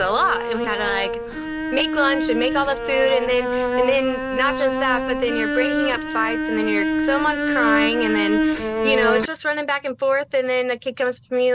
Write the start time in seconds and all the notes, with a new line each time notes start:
0.00 A#3
1.32 D#4
2.65 A#3
3.31 B3
3.95 C4
5.26 D4
5.94 D#4
7.27 D4
7.90 D#4
8.57 A3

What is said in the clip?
a lot and we had to like, make lunch and make all the food and then and then not just that but then you're breaking up fights and then you're someone's crying and then you know it's just running back and forth and then a kid comes to me